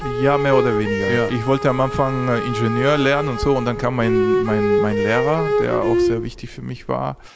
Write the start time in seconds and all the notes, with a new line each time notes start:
0.00 G#4
0.85 A#4
1.29 G#4
4.01 F#4
4.45 G#4
4.90 A#4
5.34 G#4
5.68 F#4
5.81 F4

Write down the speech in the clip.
Ja, mehr oder weniger. Ja. Ich wollte am Anfang äh, Ingenieur lernen und so und dann kam mein, mein, mein Lehrer, der auch sehr wichtig für mich war,